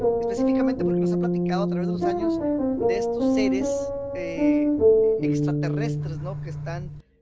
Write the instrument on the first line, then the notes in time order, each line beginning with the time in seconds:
tuba
0.00 A#3
0.36 C4
0.79 F3
2.01 F4
2.19 E4
2.40 D4
2.58 C4
2.80 A#3
3.19 C4
3.60 C#4
4.37 D4
4.79 A3
5.19 D3